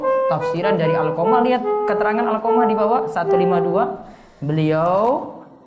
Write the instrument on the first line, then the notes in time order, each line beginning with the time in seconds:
saxophone
0.00 C5
0.37 B4
0.60 A4
0.80 B4
1.18 A4
1.60 G#4
2.41 A4
3.21 G4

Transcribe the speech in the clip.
tafsiran dari Al-Qamah. Lihat keterangan Al-Qamah di bawah 152. Beliau